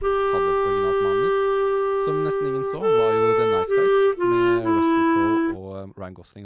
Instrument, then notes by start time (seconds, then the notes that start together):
clarinet
0.01 G4
2.79 A4
3.67 G4
4.17 F4
4.61 E4